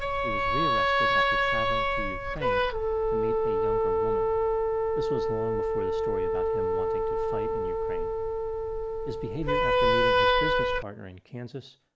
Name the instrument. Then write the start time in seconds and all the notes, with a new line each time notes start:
oboe
0.00 C#5
2.40 B4
2.72 A4
9.47 B4